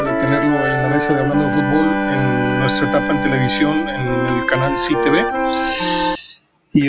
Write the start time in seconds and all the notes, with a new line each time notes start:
0.00 C#4 E4 A4 E5
0.46 D4 F#5
0.87 D3
1.30 G3 B4 G5
4.05 C4 E4 C5
4.46 F4 A5
4.89 A#3 D5 G5
5.29 C4 E4 C5
5.74 F3 D#4 A5